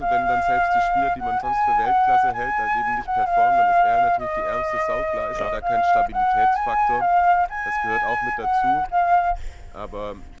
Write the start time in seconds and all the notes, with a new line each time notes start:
0.00 F5
1.18 F#5
1.42 G#5
1.84 F#5
2.32 G#5
3.05 F#5
3.26 F5
4.18 D#5
5.61 F5
6.12 F#5
6.55 G#5
7.00 F5
7.49 G#5
8.40 F#5
8.90 F5